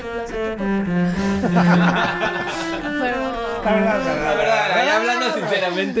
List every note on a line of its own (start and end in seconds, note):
0.00 0.28 A#3
0.32 0.57 A3
0.57 0.85 G3
0.86 1.13 F3
1.15 1.43 G3
1.43 1.95 F3
1.95 2.51 F4
2.52 2.80 E4
2.81 3.09 D4
3.09 3.34 C4
3.34 3.62 A#3
3.64 3.90 G3
3.90 4.17 C4
4.17 4.45 A#3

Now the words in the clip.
La saqué por pendeja. Pero. La verdad, la verdad. La verdad, hablando sinceramente.